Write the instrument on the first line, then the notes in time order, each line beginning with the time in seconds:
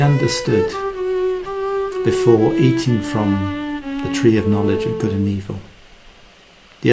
viola
0.00 B4
0.46 A4
0.72 G4
0.94 F#4
1.45 G4
1.91 F#4
2.38 E4
2.86 D4
3.82 C#4
4.34 A3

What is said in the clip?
understood before eating from the tree of knowledge of good and evil The